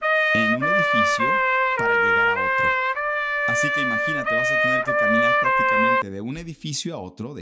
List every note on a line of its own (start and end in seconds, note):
0.01 0.60 D#5
0.60 1.19 D5
1.19 1.77 C5
1.77 2.35 A#4
2.35 2.94 C5
2.95 4.25 D5
4.25 4.83 D#5
4.86 5.44 D5
5.44 6.02 C5